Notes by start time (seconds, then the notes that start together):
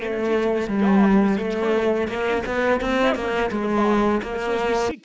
0.00 A3
0.67 G3
1.37 A3
2.07 A#3
2.46 B3
2.80 C4
3.14 A#3
3.51 G#3
4.22 A#3